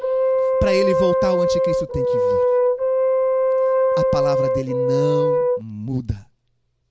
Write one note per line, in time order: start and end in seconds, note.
0.00 1.87 C5
1.89 2.78 B4
2.78 4.65 C5
4.67 5.61 B4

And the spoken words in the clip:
Para ele voltar, o anticristo tem que vir. A palavra dele não muda